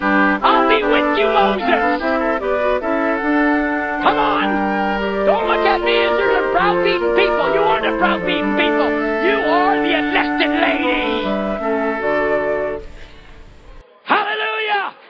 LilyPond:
<<
  \new Staff \with { instrumentName = "flute" } { \time 4/4 \tempo 4 = 150 b'4 g'4 d''4 e''4 | f''4 e''4 d''4 e''4 | fis''2. g''4~ | g''8 d''4 dis''4 d''4 c''8~ |
c''4. d''4 e''4 c''8~ | c''8 d''2 e''4 fis''8~ | fis''1 | e''2 d''2 | }
  \new Staff \with { instrumentName = "oboe" } { \time 4/4 g'4 e'4 g'8 a'8 b'4 | a'4 g'8 a'8 b'4 a'4~ | a'2 c''4 ais'4~ | ais'4. c''4 ais'4.~ |
ais'8 a'4 ais'2 a'8~ | a'1~ | a'2. b'4~ | b'4 a'2. | }
  \new Staff \with { instrumentName = "clarinet" } { \time 4/4 d'4 e'4 d'4 g'4 | c'8 d'8 e'4 g'8 fis'8 e'4 | d'1~ | d'8 g'4 f'2 g'8~ |
g'8 f'2 g'4 e'8~ | e'8 d'2~ d'8 cis'8 d'8~ | d'1~ | d'4 cis'4 fis'2 | }
  \new Staff \with { instrumentName = "bassoon" } { \time 4/4 g4 c'4 b4 a8 g8 | a8 b8 c'4 b4 cis'4 | d'2 d4 g4~ | g4. a4 ais4 dis8~ |
dis8 f4 ais4 e4 a8 | g8 f8 g8 a2 d8~ | d2 d'8 cis'8 b8 a8 | g4 a4 d2 | }
>>